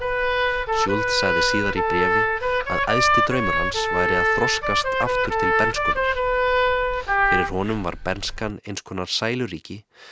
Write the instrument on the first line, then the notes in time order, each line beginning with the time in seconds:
oboe
0.00 B4
0.67 A4
0.88 B4
1.75 A4
2.41 B4
2.65 C#5
2.87 D5
3.29 C#5
3.73 A4
4.61 D5
4.84 C5
5.05 B4
5.29 A4
5.75 D5
5.95 C5
6.15 B4
7.06 G4